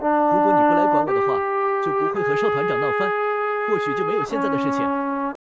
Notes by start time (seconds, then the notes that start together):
0.00 D4
1.07 G4
2.14 G#4
4.29 C#4